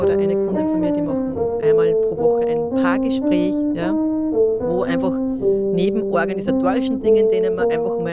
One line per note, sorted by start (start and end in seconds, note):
0.00 0.53 G3
0.54 0.80 D#4
0.80 1.07 D4
1.07 1.34 C4
1.35 1.61 A#3
1.61 2.15 A3
2.17 2.71 A#3
2.71 3.21 C4
3.21 3.75 D4
3.81 4.32 D#4
4.32 4.59 A3
4.60 4.85 B3
4.85 5.39 C4
5.40 6.46 G3
6.46 7.00 C4
7.03 7.57 A3
7.57 8.10 A#3